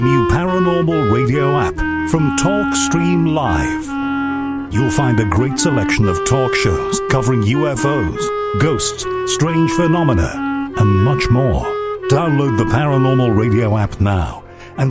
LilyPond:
\new Staff \with { instrumentName = "clarinet" } { \time 4/4 \tempo 4 = 140 f'4 fis'4 gis'4 fis'4 | dis'4 cis'2. | dis'4 cis'2 dis'4~ | dis'8 d'16 c'16 d'4 g'2~ |
g'4. f'8 dis'4 gis'4~ | gis'4 fis'4 e'2 | cis'4 fis'2 gis'4 | fis'8 dis'8 e'4 fis'2 | }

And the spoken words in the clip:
new Paranormal Radio app from TalkStream Live. You'll find a great selection of talk shows covering UFOs, ghosts, strange phenomena, and much more. Download the Paranormal Radio app now and